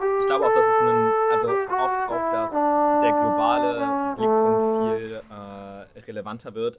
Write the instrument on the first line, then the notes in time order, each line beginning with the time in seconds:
trombone
0.00 G4
0.42 A4
1.47 G4
1.69 F#4
2.10 E4
2.52 D4
3.76 C#4
4.17 A3